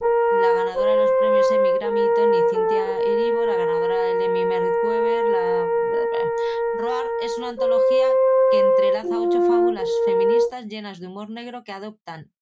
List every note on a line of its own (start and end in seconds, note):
0.01 0.73 A#4
0.74 1.83 C5
1.83 2.54 A#4
2.54 2.86 A4
2.86 7.55 A#4
7.57 9.02 C5
9.03 9.76 F4
9.78 10.50 A#4